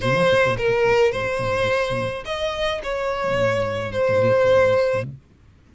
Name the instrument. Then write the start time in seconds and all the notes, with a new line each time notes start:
violin
0.00 C5
0.57 A#4
1.12 C5
2.25 D#5
2.83 C#5
3.92 C5